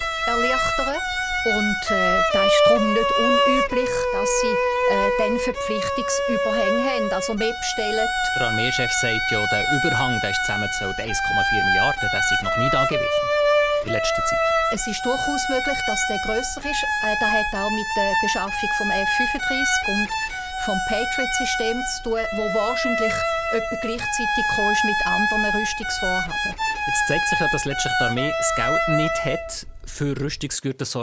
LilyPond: \new Staff \with { instrumentName = "violin" } { \time 4/4 \tempo 4 = 65 e''4 fis''4 e''8 d''8 cis''4 | b'2 cis''2 | fis''1 | g''4 fis''8 e''8 d''4 e''4 |
fis''2 gis''4 a''4 | gis''4 fis''8 gis''16 a''16 fis''2 | e''2 gis''2 | fis''8 gis''16 a''16 gis''4 fis''8 e''4. | }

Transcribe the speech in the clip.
erleichtern. Und äh, da ist darum nicht unüblich, dass sie äh, dann Verpflichtungsüberhänge haben, also mehr bestellen. Der Armeechef sagt ja, der Überhang der ist zusammengezählt 1,4 Milliarden, das ist noch nie da gewesen in letzter Zeit? Es ist durchaus möglich, dass der grösser ist. Äh, das hat auch mit der Beschaffung vom F-35 und vom Patriot-System zu tun, wo wahrscheinlich etwa gleichzeitig ist mit anderen Rüstungsvorhaben. Jetzt zeigt sich ja, dass letztlich die Armee das Geld nicht hat, für Rüstungsgüter so